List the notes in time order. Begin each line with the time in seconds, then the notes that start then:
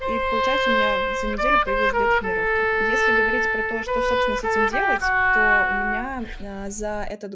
0.00 C5
1.37 D5
1.65 C5
1.93 A#4
2.22 A4
3.86 B4
4.43 A4
4.71 G4
5.00 F#4